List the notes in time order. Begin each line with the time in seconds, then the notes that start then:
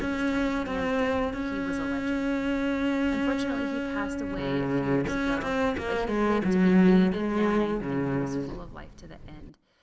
0.00 C#4
0.66 C4
1.33 C#4
4.37 C#3
5.07 C#4
5.42 C4
5.77 A#3
6.08 G#3
6.44 F#3
7.12 G#3
7.80 C#3